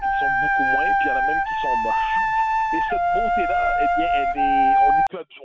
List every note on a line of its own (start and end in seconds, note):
0.00 1.44 G5
1.44 2.89 A5
2.89 4.33 F5
4.35 5.07 G5